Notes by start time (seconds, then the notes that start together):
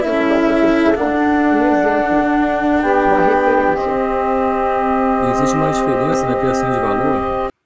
0.00 C#4 E4 A4 E5
0.95 D4 F#5
2.82 B3 G4 G5
3.75 C4 D#5